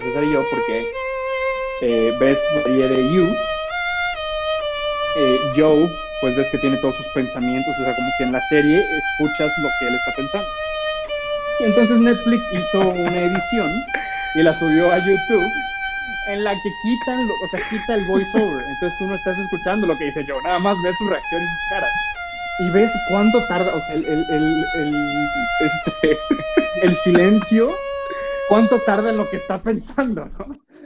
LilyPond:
\new Staff \with { instrumentName = "violin" } { \time 4/4 \tempo 4 = 65 ais'4 c''4 d''4 dis''4 | f''8 dis''8 d''4 dis''2 | f''4 g''4 f''4 dis''4 | d''4 dis''4 f''4 g''4~ |
g''4.~ g''16 ais''4~ ais''16 gis''4~ | gis''2 ais''4 gis''4 | f''2 fis''4 f''4 | dis''2 cis''2 | }